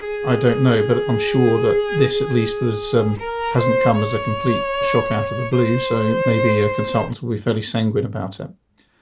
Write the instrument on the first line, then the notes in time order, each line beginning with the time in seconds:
violin
0.00 G#4
3.19 A#4
3.57 C5
3.94 C#5
5.52 C5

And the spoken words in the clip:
I don't know. But I'm sure that this at least was um, hasn't come as a complete shock out of the blue. So maybe uh, consultants will be fairly sanguine about it.